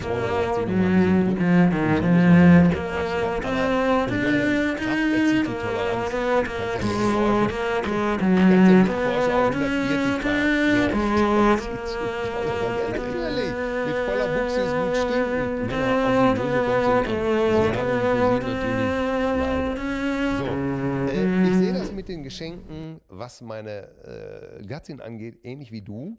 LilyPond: \new Staff \with { instrumentName = "cello" } { \time 4/4 \tempo 4 = 88 ais4 fis4 f8 dis8 f4 | ais4 c'4 d'4 dis'4 | ais4 b8 ais8 gis4 ais8 gis8 | fis4 b4 cis'4 d'4 |
gis4 ais2 b4~ | b2. c'4 | b4 a4 b4 c'4~ | c'4 cis'4 cis4 fis4 | }